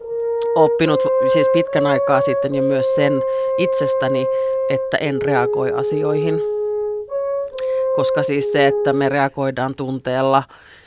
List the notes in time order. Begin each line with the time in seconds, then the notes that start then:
0.00 A#4
0.83 C5
1.66 C#5
2.50 C5
5.01 G#4
7.08 C#5
7.51 C5
8.33 G#4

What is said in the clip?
Oppinut siis pitkän aikaa sitten jo myös sen itsestäni, että en reagoi asioihin– koska siis se, että me reagoidaan tunteella